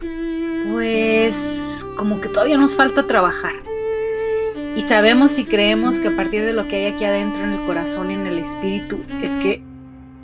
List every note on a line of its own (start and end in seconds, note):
0.01 0.92 E4
0.92 1.80 D4
1.80 3.62 G4
3.65 4.55 A4
4.55 5.45 D4
5.46 6.35 E4
6.35 9.07 D4
9.09 9.54 C#4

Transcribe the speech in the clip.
pues como que todavía nos falta trabajar. Y sabemos y creemos que a partir de lo que hay aquí adentro en el corazón y en el espíritu es que